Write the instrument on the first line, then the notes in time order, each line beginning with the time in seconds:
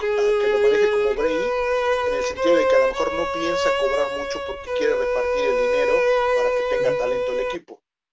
violin
0.00 G#4
1.17 B4
2.36 C5
2.93 C#5
4.66 B4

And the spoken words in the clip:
a que lo maneje como Brady, en el sentido de que a lo mejor no piensa cobrar mucho porque quiere repartir el dinero para que tenga talento el equipo.